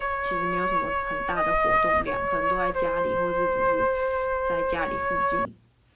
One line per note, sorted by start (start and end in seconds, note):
0.00 1.35 C#5
1.35 2.03 D#5
2.05 2.73 C#5
2.74 4.77 C5
4.77 5.45 C#5